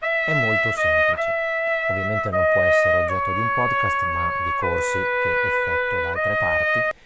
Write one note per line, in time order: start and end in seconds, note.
0.02 0.77 E5
0.77 1.15 D#5
1.16 2.31 E5
2.31 3.08 D#5
3.08 4.62 C#5
4.62 6.15 B4
6.15 6.91 D#5